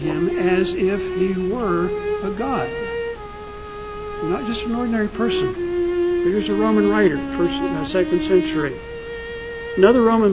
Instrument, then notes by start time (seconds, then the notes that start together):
viola
0.01 F4
0.78 F#4
1.60 G#4
2.37 A#4
3.15 G#4
5.14 F#4
5.54 F4
6.33 D#4
7.11 C#4
7.89 D#4
8.68 A#4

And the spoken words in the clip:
him as if he were a god. Not just an ordinary person. But here's a Roman writer, first, uh, second century. Another Roman